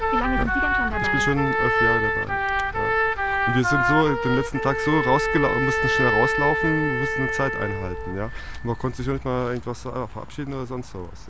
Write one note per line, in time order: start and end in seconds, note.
0.00 0.22 A4
0.22 0.45 G4
0.45 0.91 F#4
0.92 1.36 G#4
1.36 2.26 A4
2.27 2.73 G4
2.73 3.16 A4
3.16 3.62 G4
3.62 4.04 F4
4.04 4.49 A#4
4.53 8.17 A4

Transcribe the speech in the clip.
Wie lange sind ja. Sie denn schon dabei? Ich bin schon elf Jahre dabei. Ja. Und wir sind so den letzten Tag so rausgelaufen, mussten schnell rauslaufen, mussten eine Zeit einhalten. Ja? Man konnte sich nicht mal irgendwas verabschieden oder sonst sowas.